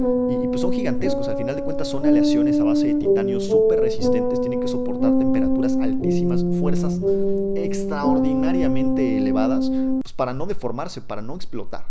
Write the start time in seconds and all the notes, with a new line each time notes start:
0.00 B3
1.02 C#4
2.01 D4
3.04 G3
3.48 A3
4.01 B3
4.99 C4
6.02 F3
7.00 G3
8.03 C4